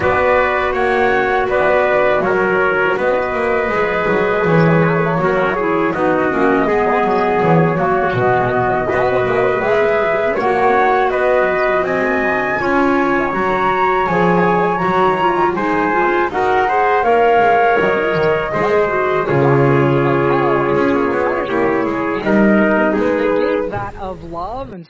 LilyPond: <<
  \new Staff \with { instrumentName = "flute" } { \time 4/4 \tempo 4 = 81 d''4 fis''4 d''4 cis''4 | dis''2 cis''2 | dis''2 cis''4 dis''4~ | dis''4 e''4 fis''4 dis''4 |
gis''2 ais''4 gis''4 | ais''4 gis''4 fis''4 f''4 | dis''2 cis''2~ | cis''2 dis''4 b'4 | }
  \new Staff \with { instrumentName = "trumpet" } { \time 4/4 b'4 cis''4 b'4 ais'4 | b'2. ais'8 gis'8 | fis'4 gis'4. fis'4. | b'2 cis''4 b'4 |
dis''4 cis''2.~ | cis''4 c''4 ais'8 c''8 cis''4~ | cis''4 c''4 gis'2~ | gis'4 g'8 gis'8 ais'4 gis'4 | }
  \new Staff \with { instrumentName = "clarinet" } { \time 4/4 fis'1~ | fis'4 gis'2 fis'8 e'8 | dis'8 cis'8 b4. ais8 b4 | fis'4 gis'4 fis'2~ |
fis'4 f'4 fis'4 gis'4 | fis'8 f'8 dis'8 f'8 fis'8 gis'8 ais'4~ | ais'4 gis'8 fis'8 f'2~ | f'4 e'4 dis'2 | }
  \new Staff \with { instrumentName = "double bass" } { \time 4/4 b4 ais4 b4 fis4 | b8 ais8 gis8 fis8 e4 fis4 | b8 ais8 gis8 fis8 e8 fis8 b,4 | b8 ais8 gis4 ais4 b4 |
c'4 cis'4 fis4 f4 | fis4 gis4 dis'4 ais8 gis8 | fis8 dis8 gis4 cis2 | cis'8 b8 ais8 gis8 g4 gis4 | }
>>